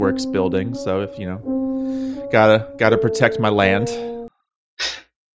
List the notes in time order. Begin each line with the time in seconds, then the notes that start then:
0.00 C4
0.71 C#4
1.45 C4
2.13 C#4
2.85 A3
3.61 A#3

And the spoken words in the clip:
works building, so if you know gotta gotta protect my land.